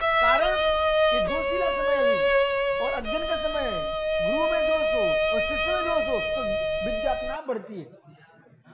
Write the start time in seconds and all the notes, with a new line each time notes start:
0.00 E5
0.40 D#5
1.27 C#5
3.04 D#5